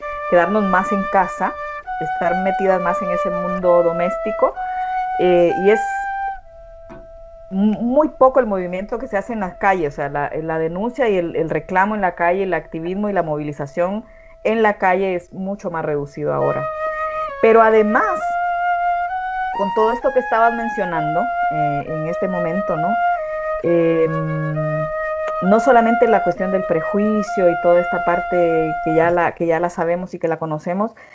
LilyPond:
\new Staff \with { instrumentName = "flute" } { \time 4/4 \tempo 4 = 66 d''2 fis''4 d''4 | e''4 fis''4 g''4 e''4~ | e''1~ | e''1~ |
e''2 dis''4 cis''8 dis''8 | f''4 fis''8 ais''8 gis''4 f''4 | dis''4 f''8 dis''8 cis''4 dis''4 | f''4 dis''4 f''2 | }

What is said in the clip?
quedarnos más en casa, estar metidas más en ese mundo doméstico, y es muy poco el movimiento que se hace en las calles, o sea, la, denuncia y el, reclamo en la calle, el activismo y la movilización en la calle es mucho más reducido ahora. Pero además, con todo esto que estabas mencionando eh, en este momento, ¿no? Em, no solamente la cuestión del prejuicio y toda esta parte que ya la, que ya la sabemos y que la conocemos,